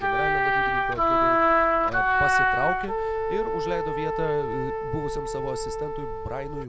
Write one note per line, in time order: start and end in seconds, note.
0.00 0.95 G4
0.96 1.91 E4
1.92 2.87 F#4
2.87 6.65 A4